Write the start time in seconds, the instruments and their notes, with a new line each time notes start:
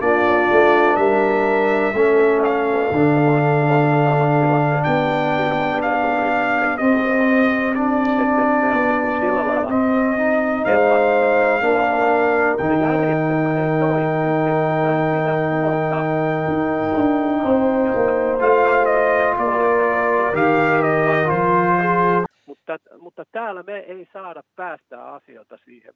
0.00 tuba A#3, trombone D4, horn F4, trumpet D5
0.51 tuba A3
0.96 tuba G3, horn A#4, trumpet E5
1.93 tuba A3, trombone C#4, horn A4
2.44 trumpet F5
2.91 tuba D3, trombone D4
4.83 tuba B3, horn G4, trumpet G5
5.81 trumpet F5
6.77 trombone C4, tuba C4, trumpet D#5
7.74 trombone D4, trumpet D5
8.73 tuba B3
9.68 tuba C4, trombone C4, trumpet D#5
10.18 trombone D#4
10.64 tuba G#3, horn C5, trumpet F5
11.60 tuba A#3, trombone D4, horn A#4
12.57 tuba D#3, trombone D#4, trumpet G5
16.47 tuba D#4
16.94 tuba D4
17.42 tuba C4, horn C5
17.94 tuba A#3
18.39 tuba A3, trombone F4, trumpet F5
18.85 trumpet D#5
19.36 tuba A#3, horn A#4, trumpet D5
20.32 tuba D#3, trombone G4, trumpet F5
20.82 trumpet D#5
21.25 tuba F3, trombone F4, trumpet C5
21.79 horn G#4